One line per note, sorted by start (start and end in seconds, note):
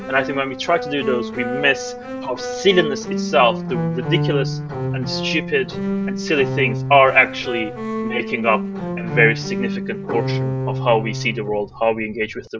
0.00 0.65 C4
0.65 0.99 B3
1.00 1.34 A3
1.35 2.02 B3
2.02 2.36 C4
2.36 2.68 B3
2.68 3.02 A3
3.04 3.37 G3
3.37 3.70 F3
3.71 4.04 E3
4.04 4.71 D3
4.73 5.03 C3
5.03 5.70 F3
5.72 6.39 G3
6.39 7.07 C3
7.08 7.41 C4
7.43 7.76 B3
7.76 8.43 A3
8.43 8.77 G3
8.78 9.08 F3
9.08 9.42 D3
9.42 10.09 G3
10.11 11.46 C3